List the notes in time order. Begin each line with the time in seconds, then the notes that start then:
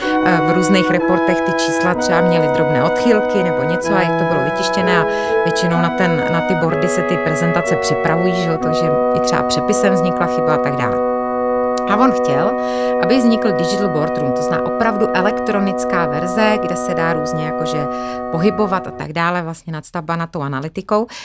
0.00 D#4 F#4 B4 F#5
0.96 E4 G#5
1.92 B3 D#4 F#5
3.82 E3 E4 G#5
4.31 F#3
4.80 G#3
5.26 A3
5.70 B3 F#5
6.18 D#4
6.68 G#4 C#5 E5
7.63 A#3 F#4
8.60 B3 B4 D#5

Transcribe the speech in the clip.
eh, v různých reportech ty čísla třeba měly drobné odchylky nebo něco a jak to bylo vytištěné a většinou na, ten, na ty bordy se ty prezentace připravují, že jo, takže i třeba přepisem vznikla chyba a tak dále. A on chtěl, aby vznikl Digital Boardroom, to znamená opravdu elektronická verze, kde se dá různě jakože pohybovat a tak dále, vlastně nadstavba na tou analytikou.